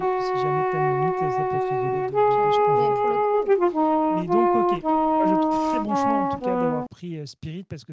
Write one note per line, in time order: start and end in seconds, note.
0.00 2.10 F#4
2.11 3.44 G#4
3.45 3.57 G4
3.57 3.70 F4
3.71 4.24 D#4
4.25 4.78 F4
4.81 5.85 D#4
5.85 6.38 C#4
6.38 6.87 B3